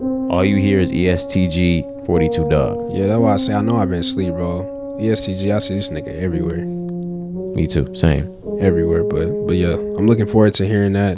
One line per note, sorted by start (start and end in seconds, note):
0.00 1.03 C4
1.03 2.09 C#4
2.12 3.17 A#3
3.17 4.20 C4
4.20 6.30 C#4
6.32 7.33 F3
7.33 8.39 F#3
8.45 10.52 G#3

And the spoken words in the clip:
all you hear is EST Gee forty two Dugg. yeah. That's why I say I know I've been asleep, bro. E EST Gee, I see this nigga everywhere, Me too, same. everywhere. But but yeah, I'm looking forward to hearing that.